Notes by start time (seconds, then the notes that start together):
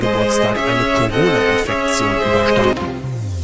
0.00 G#3 G#4 C5 D#5
0.55 C#4 C#5 E5
1.09 C4 A4 D#5 F#5
1.65 C#4 G#4 C#5 E5
2.20 G#3 C5
2.49 D#5
2.59 F#4